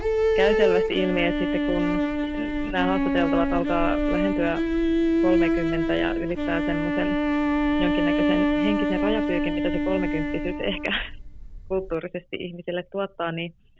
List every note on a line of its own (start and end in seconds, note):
0.00 0.91 A4
0.93 2.74 D4
2.74 3.64 C#4
3.64 4.55 D4
4.55 6.35 E4
6.35 10.89 D4